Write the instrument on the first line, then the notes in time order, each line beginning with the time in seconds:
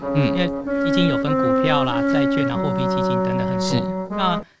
bassoon
0.00 C#3
0.65 C#4
1.25 C4
1.88 C#4
2.53 F#3
4.09 G#3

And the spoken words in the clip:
嗯。因为基金有分股票啦、债券啊、货币基金等等很多。是。那